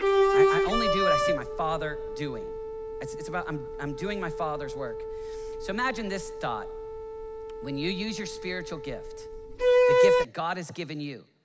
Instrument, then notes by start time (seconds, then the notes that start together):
violin
0.00 G4
0.70 D5
1.37 A4
9.60 B4